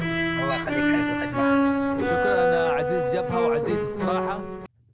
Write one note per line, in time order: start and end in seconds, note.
0.00 0.67 E4
0.67 1.32 D4
1.32 1.99 C#4
2.00 3.31 B3
3.31 3.64 A#3
3.68 4.00 G#3
4.00 4.66 F#3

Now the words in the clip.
الله يخليك حي في الخدمة. شكرا عزيز جبهة وعزيز استراحة.